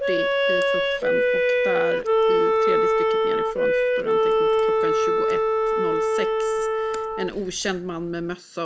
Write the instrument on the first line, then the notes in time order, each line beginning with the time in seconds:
clarinet
0.00 C#5
1.01 B4
2.04 A4
3.54 B4
4.04 A4